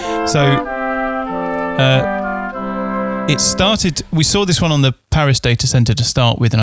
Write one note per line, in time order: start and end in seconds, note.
0.00 0.33 A3
0.00 0.34 E4
0.00 0.31 C5
0.00 0.63 F5
0.34 0.66 B3
0.34 0.64 D4
0.34 0.63 D5
0.63 1.89 C4
0.63 1.28 C4
0.63 1.25 G4
0.63 1.26 E5
1.25 1.91 F3
1.25 1.88 A4
1.25 2.51 D5
1.90 2.52 G3
1.90 2.54 B3
1.90 2.21 G4
2.22 2.53 F4
2.51 3.77 C3
2.51 3.79 G3
2.51 3.78 E4
2.51 3.76 C5